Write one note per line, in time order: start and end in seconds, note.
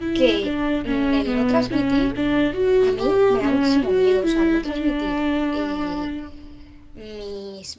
0.00 0.42 E4
0.43 0.85 D4
0.85 1.25 C#4
1.25 1.67 B3
1.71 2.13 C#4
2.16 2.53 D4
2.53 2.95 F#4
2.98 3.41 G4
3.41 3.82 C#4
3.82 4.23 F#4
4.23 4.64 E4
4.64 6.33 D4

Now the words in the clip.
que el no transmitir a mí me da muchísimo miedo. O sea, no transmitir eh, mis